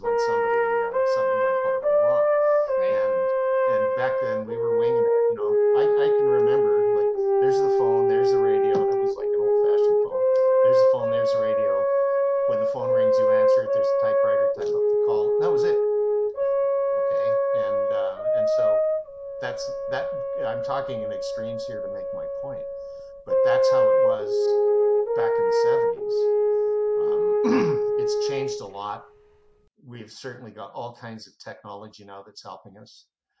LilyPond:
\new Staff \with { instrumentName = "horn" } { \time 4/4 \tempo 4 = 67 ais'4 c''4 d''4 c''4~ | c''4 ais'4 gis'2 | g'2~ g'16 gis'4 c''8.~ | c''16 cis''2 c''4 cis''8.~ |
cis''16 gis'2 cis''4.~ cis''16~ | cis''16 dis''4 cis''2~ cis''8.~ | cis''2 c''4 gis'4 | ais'4 gis'2. | }